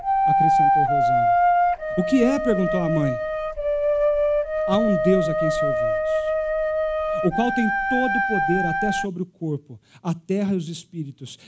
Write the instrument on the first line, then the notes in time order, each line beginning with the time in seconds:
flute
0.00 G5
0.87 F5
1.78 D#5
3.55 D5
4.43 D#5
7.29 G5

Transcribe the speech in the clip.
acrescentou Rosana. O que é? perguntou a mãe. Há um Deus a quem servimos o qual tem todo o poder até sobre o corpo, a terra e os espíritos.